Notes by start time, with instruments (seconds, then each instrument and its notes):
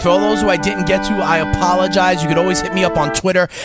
0.00 clarinet D4, bassoon D4, oboe A4, flute F#5
0.56 bassoon G3, oboe B4, flute G5
2.09 bassoon D4, oboe A4, flute F#5
2.65 bassoon A3, clarinet E4, flute E5
2.93 oboe G4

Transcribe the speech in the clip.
For all those who I didn't get to, I apologize. You could always hit me up on Twitter